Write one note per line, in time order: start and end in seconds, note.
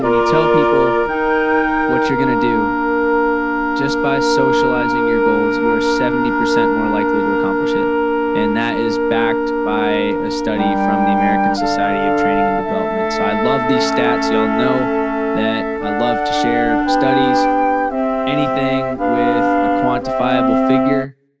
0.00 1.04 A#3
0.00 1.06 F4
0.00 11.59 A#4
0.00 1.06 D5
1.04 2.10 D#3
1.04 2.13 D#4
1.04 2.11 G5
2.11 10.54 A#3
2.11 13.70 D4
2.11 10.53 F5
10.54 11.59 G3
10.54 11.56 G5
11.56 12.64 D3
11.56 16.86 A4
11.56 12.61 F5
12.63 15.77 A3
12.63 15.79 E5
13.70 15.80 C#4
15.77 16.82 D4
15.77 17.90 D4
15.77 16.85 F#5
16.84 17.89 B3
16.84 21.05 G4
16.84 17.90 G5
17.89 18.95 C4
17.89 18.96 C4
17.89 18.95 E5
18.96 20.01 B3
18.96 19.99 D4
18.96 20.02 F5
19.99 21.05 C4
19.99 21.05 E5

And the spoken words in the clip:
when you tell people what you're going to do, just by socializing your goals, you are 70% more likely to accomplish it. And that is backed by a study from the American Society of Training and Development. So I love these stats. Y'all know that I love to share studies, anything with a quantifiable figure.